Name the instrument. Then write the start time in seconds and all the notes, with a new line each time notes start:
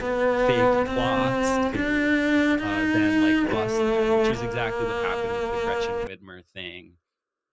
cello
0.00 B3
0.86 C4
1.75 D4
2.58 D#4
3.51 A3
4.34 A#3